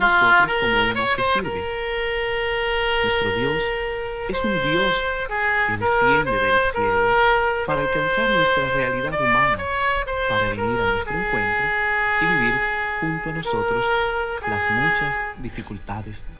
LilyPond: \new Staff \with { instrumentName = "oboe" } { \time 4/4 \tempo 4 = 125 f'4 ais'4 cis''8 c''8 ais'4~ | ais'1~ | ais'4 c''2 gis'4 | ais'4 c''4 ais'2 |
c''2. d''4 | cis''4 c''4 ais'4 gis'4~ | gis'1 | ais'2 gis'2 | }